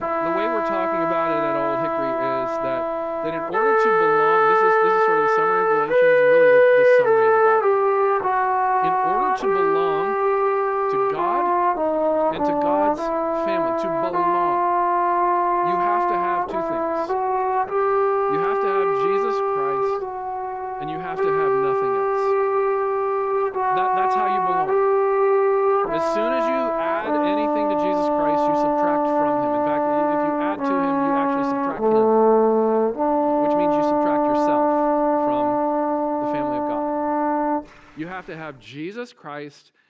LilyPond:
\new Staff \with { instrumentName = "trombone" } { \time 4/4 \tempo 4 = 51 e'2. a'4~ | a'4 b'4 a'8 g'8 fis'4 | g'4. f'8 dis'8 d'8 e'4 | f'2 e'8 fis'8 g'4~ |
g'4 fis'4 g'2 | fis'4 g'4 e'4 d'4~ | d'2 cis'4 a4 | d'1 | }